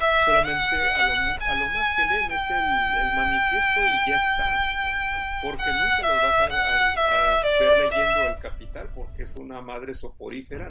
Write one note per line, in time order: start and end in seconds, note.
0.00 0.44 E5
0.44 1.37 F#5
1.40 2.29 G#5
2.29 5.55 G5
5.58 6.03 F#5
6.03 6.49 E5
6.49 6.96 F#5
6.96 7.42 E5
7.43 7.89 D5
7.91 8.37 E5